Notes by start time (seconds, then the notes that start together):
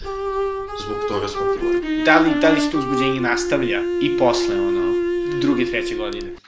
0.04 G4
0.68 G#4
1.34 G4
1.60 F4
1.82 D#4
2.26 D4
2.74 G4
3.17 F4